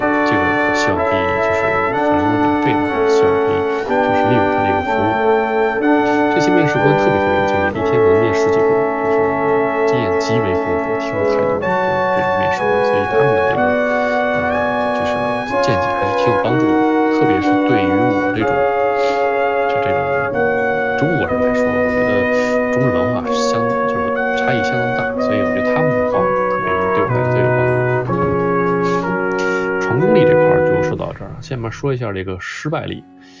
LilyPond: <<
  \new Staff \with { instrumentName = "trumpet" } { \time 4/4 \tempo 4 = 62 d''4 e''4 fis''2 | g''2 fis''4 g''4 | e''1 | a''4 gis''4 fis''4 gis''4~ |
gis''4 fis''2 f''4~ | f''4 fis''4 dis''2 | cis''4 fis''4 dis''4 cis''4 | b'4 cis''4 ais'4 b'4 | }
  \new Staff \with { instrumentName = "horn" } { \time 4/4 a'1 | g'4 a'2 b'4 | a'2.~ a'8 b'8 | cis''4 b'8 cis''8 d''2 |
cis''8 b'8 ais'4 b'4 cis''4~ | cis''2 b'2 | cis''2~ cis''8 b'4 ais'8 | fis'4 gis'4 fis'2 | }
  \new Staff \with { instrumentName = "trombone" } { \time 4/4 fis'4 e'4 d'4 cis'4 | d'4 a4 d'2 | cis'1 | fis'1 |
f'4 fis'2 gis'4~ | gis'4 fis'2.~ | fis'2.~ fis'8 e'8 | dis'4 cis'2 b4 | }
  \new Staff \with { instrumentName = "tuba" } { \time 4/4 d'4 cis'4 d'4 a4 | b4 cis'4 d'4 g4 | a2.~ a8 gis8 | fis4 gis8 a8 b2 |
cis'4 dis'4 d'4 cis'4~ | cis'4 ais4 b2 | ais2 b4 fis4 | b,4 f4 fis4 dis4 | }
>>